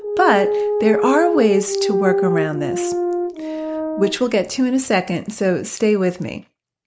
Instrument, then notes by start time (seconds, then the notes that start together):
horn
0.00 G#4
1.66 G4
2.50 F4
3.33 D#4